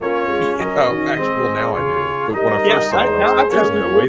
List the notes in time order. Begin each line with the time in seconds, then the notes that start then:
0.00 A#3 C#4 F4 C#5
0.27 G#3
0.58 F#3 A#4 D#5
0.89 D#3 F#4
1.16 G#3 C4 G#4
1.73 C#3 F4 C#5
2.32 G3 D#4 A#4 D#5
2.91 G#3 G#4 C5
3.48 A#3 C#4 C#5
3.80 F4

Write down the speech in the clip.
Yeah. Oh, actually, well, now I do. But when I first yeah, saw it, I was no, like, "There's totally no way